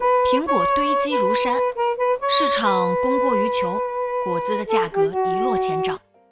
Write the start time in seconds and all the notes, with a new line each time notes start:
0.00 B4
0.45 C#5
1.09 B4
1.75 A#4
1.96 B4
2.19 C#5
2.62 B4
4.66 A4
4.91 G4
5.08 F#4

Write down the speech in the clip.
苹果堆积如山，市场供过于求，果子的价格一落千丈，